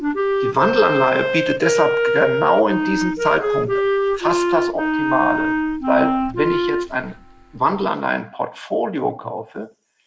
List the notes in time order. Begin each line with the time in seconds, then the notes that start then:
0.00 D4
0.14 G4
0.57 C5
1.60 A#4
2.63 D#4
3.17 A#4
3.40 G#4
3.67 G4
4.20 F4
4.74 D#4
5.79 C4
6.33 F4